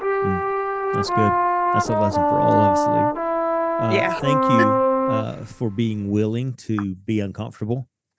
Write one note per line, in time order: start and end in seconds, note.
0.00 1.05 G4
1.06 1.85 F4
1.86 2.11 D#4
2.11 3.14 D4
3.14 4.20 E4
4.21 5.26 C4